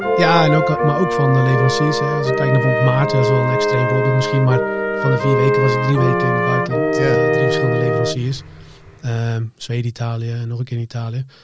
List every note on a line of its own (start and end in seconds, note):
0.00 0.77 A3
0.00 2.23 F4
0.00 0.75 C5
0.00 0.74 F5
0.76 1.50 A#3
0.76 2.99 A#4
0.76 2.25 D5
1.50 2.23 G#3
2.23 2.97 G3
2.23 5.93 D#4
2.23 2.99 D#5
2.98 4.46 G#3
2.98 4.47 G#4
2.98 4.47 C5
4.46 5.20 G3
4.46 5.20 A#4
4.46 5.19 A#4
5.19 5.95 G#3
5.19 6.68 G#4
5.19 5.93 C5
5.94 6.71 F3
5.94 6.68 F4
5.94 6.68 D5
6.68 8.19 D#3
6.68 8.16 A#3
6.68 8.18 G4
6.68 8.18 D#5